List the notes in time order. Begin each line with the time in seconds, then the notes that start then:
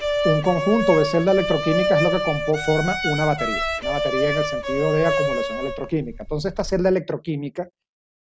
0.00 D5
0.44 C#5
1.26 D5
2.53 F#5
3.38 E5
3.82 D5
4.63 C#5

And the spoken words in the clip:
un conjunto de celda electroquímica es lo que forma una batería, una batería en el sentido de acumulación electroquímica. Entonces, esta celda electroquímica